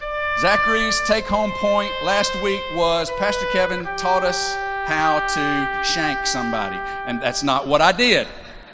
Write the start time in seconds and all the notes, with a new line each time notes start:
0.00 D5
1.16 C5
3.07 B4
3.84 G4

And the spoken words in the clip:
Zachary's take home point last week was Pastor Kevin taught us how to shank somebody. And that's not what I did.